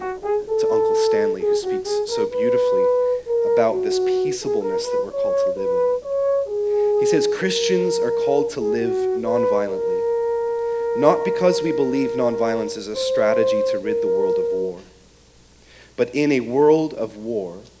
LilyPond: \new Staff \with { instrumentName = "horn" } { \time 4/4 \tempo 4 = 130 fis'8 gis'8 a'2 gis'8 fis'8 | gis'8 ais'8 b'2 ais'4 | fis'4. gis'8 ais'8 b'8 cis''4 | b'4 cis''4 gis'2 |
ais'2~ ais'8 gis'8 fis'4 | b'4 ais'2.~ | ais'1 | c''2 ais'2 | }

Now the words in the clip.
to Uncle Stanley, who speaks so beautifully about this peaceableness that we're called to live in. He says Christians are called to live nonviolently not because we believe nonviolence is a strategy to rid the world of war, but in a world of war,